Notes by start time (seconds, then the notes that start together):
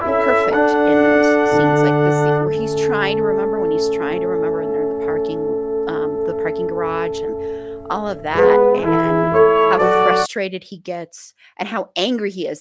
0.00 C#4 E4 A4 E5
0.52 D4 F#5
1.52 D3
2.45 A3 C#4 E5
8.33 G#3 B3 B4
8.82 E3 E4 A4
9.04 G#4
9.31 A3 A4 C#5
9.78 F#3 F#4 D5